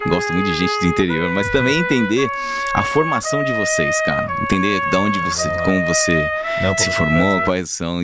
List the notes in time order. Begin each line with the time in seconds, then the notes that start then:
0.00 G#4
1.08 B4
2.16 C#5
3.23 D#5
4.27 C#5
5.37 D#5
6.43 E5